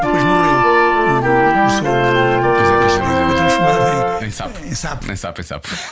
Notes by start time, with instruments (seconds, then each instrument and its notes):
0.00 bassoon D4, clarinet F4, oboe D5, flute A5
0.62 bassoon A#3
0.93 bassoon A3
1.21 bassoon A#3, clarinet E4, oboe G4, flute G5
1.53 bassoon G3
1.82 bassoon A3, clarinet F4, oboe C5, flute F5
2.13 flute G5
2.42 bassoon A#3, oboe D5
2.99 bassoon C4, clarinet E4, oboe C5
3.33 flute F5
3.60 bassoon F3, clarinet A4